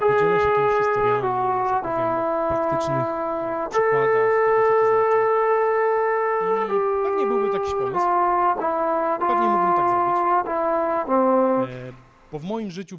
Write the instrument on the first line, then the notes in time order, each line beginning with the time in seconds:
trombone
0.00 G#4
1.22 F#4
1.83 E4
3.73 A4
6.68 G4
7.93 F4
8.60 E4
9.20 F4
10.46 E4
11.06 C4